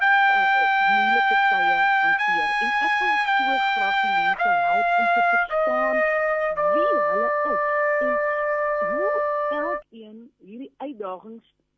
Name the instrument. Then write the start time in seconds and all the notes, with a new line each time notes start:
trumpet
0.00 G5
2.18 G#5
3.26 G5
4.38 F5
5.49 D#5
6.56 D5